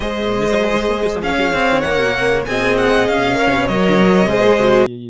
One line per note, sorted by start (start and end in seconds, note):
0.00 1.22 G#3
0.00 1.83 G#4
0.00 1.23 C5
0.00 1.21 D#5
1.22 1.52 C#4
1.22 2.48 C#5
1.22 1.80 F5
1.52 1.83 C4
1.80 2.46 A#3
1.80 2.46 A#4
1.80 2.42 F#5
2.45 3.08 C4
2.45 3.34 G#4
2.45 3.38 D#5
2.45 2.76 G#5
2.77 3.07 F#5
3.07 3.68 C#4
3.07 3.67 F5
3.34 3.49 A#4
3.34 4.29 C#5
3.53 3.68 B4
3.67 4.26 F#3
3.67 4.28 A#4
3.67 4.86 D#5
4.26 4.86 G#3
4.26 4.58 G#4
4.26 4.86 C5
4.59 4.86 F#4